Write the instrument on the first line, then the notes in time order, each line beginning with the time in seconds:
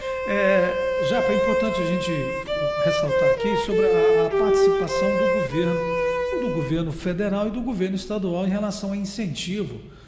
violin
0.00 C5
2.47 D5
3.08 C5
3.36 A#4
3.70 A4
4.30 G4
4.87 C5
5.50 B4